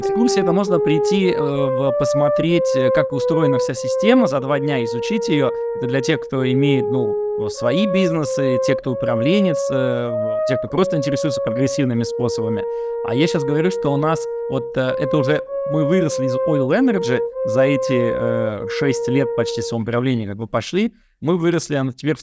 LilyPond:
\new Staff \with { instrumentName = "horn" } { \time 4/4 \tempo 4 = 97 g'4 gis'4 ais'8 c''8 d''4 | c''4 b'4 c''4 ais'4~ | ais'2~ ais'16 gis'4.~ gis'16~ | gis'16 cis''4 c''4 cis''4.~ cis''16~ |
cis''16 dis''4 cis''2 ais'8.~ | ais'1 | c''4 cis''4 c''4 ais'4 | c''2 ais'2 | }